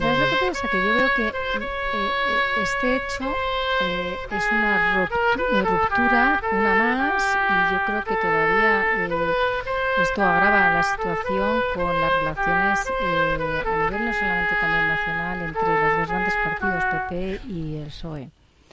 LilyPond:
\new Staff \with { instrumentName = "oboe" } { \time 4/4 \tempo 4 = 112 c''4 cis''4. c''8 cis''4~ | cis''2 c''2 | gis'4. ais'8 b'8 a'8 g'4 | a'4 g'2 a'4~ |
a'4 b'4 c''4 g'4~ | g'8 a'8 b'4 c''4 g'4 | c''4 b'8 a'8 gis'2~ | gis'4 a'4 gis'4 fis'4 | }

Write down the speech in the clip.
¿Sabes lo que pasa? Que yo veo que eh, eh, este hecho eh, es una ruptura, una más, y yo creo que todavía esto agrava la situación con las relaciones a nivel no solamente también nacional entre los dos grandes partidos, PP y el PSOE